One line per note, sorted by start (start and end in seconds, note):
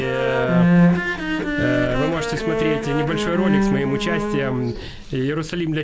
0.00 0.47 A#3
0.47 0.95 F3
0.96 1.19 F4
1.19 1.42 D#4
1.43 1.90 D4
1.92 2.13 C4
2.13 2.36 A#3
2.39 2.83 A3
2.83 3.07 A#3
3.09 3.33 G#3
3.34 3.80 G3
3.80 4.75 G#3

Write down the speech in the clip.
э, Э, вы можете смотреть небольшой ролик с моим участием. «Иерусалим для